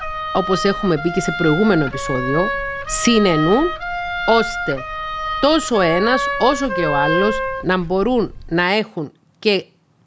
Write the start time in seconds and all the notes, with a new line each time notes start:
0.00 D#5
0.95 F5
1.91 C#5
2.85 D#5
3.79 F5
4.76 D#5
5.73 C#5
6.68 C5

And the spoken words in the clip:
όπως έχουμε πει και σε προηγούμενο επεισόδιο, συνενούν ώστε τόσο ένας όσο και ο άλλος να μπορούν να έχουν και